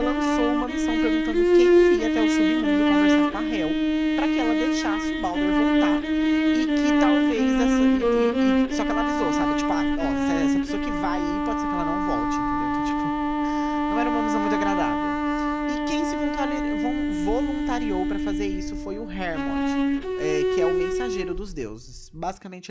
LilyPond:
\new Staff \with { instrumentName = "viola" } { \time 4/4 \tempo 4 = 90 d'4 dis'4 f'4 dis'4 | d'4 dis'2. | d'4 dis'4 d'4 c'4 | ais8 c'8 d'2 cis'4 |
d'1~ | d'1~ | d'1~ | d'4 cis'4 fis'2 | }